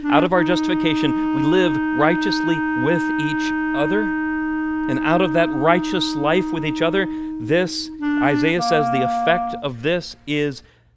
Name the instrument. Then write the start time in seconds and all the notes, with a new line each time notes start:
clarinet
0.00 D4
0.29 D#4
7.98 D4
8.55 A#3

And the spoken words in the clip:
Out of our justification, we live righteously with each other. And out of that righteous life with each other, this, Isaiah says, the effect of this is,